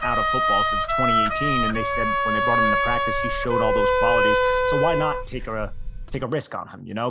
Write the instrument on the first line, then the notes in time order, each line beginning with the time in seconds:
oboe
0.00 D#5
0.87 E5
1.29 D#5
1.73 C#5
3.49 B4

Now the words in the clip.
out of football since 2018. And they said when they brought him in the practice, he showed all those qualities. So why not take a take a risk on him, you know?